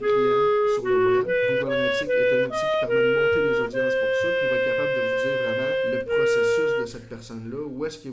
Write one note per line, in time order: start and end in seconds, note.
0.00 0.82 G#4
0.82 1.23 F#4
1.25 1.66 B4
1.67 2.06 C#5
2.06 2.48 B4
2.49 2.87 D#5
2.87 3.69 A#4
3.72 6.06 C5
6.06 6.88 A#4